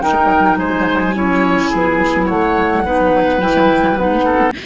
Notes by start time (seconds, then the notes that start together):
0.00 D#4 A#4 G5
0.57 G#3 C5 G#5
1.13 C#4 E4 C#5
1.70 B3 G#4
2.25 A3 C#5 F#5
2.84 B3 D#4 B4
3.40 E3 E4 G5
3.96 B3 D#4 F#5
4.25 A4